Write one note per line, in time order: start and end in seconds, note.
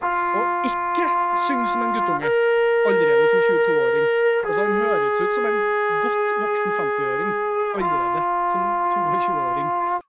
0.02 2.21 F4
2.21 4.43 A#4
4.44 7.77 G#4
7.80 10.01 F4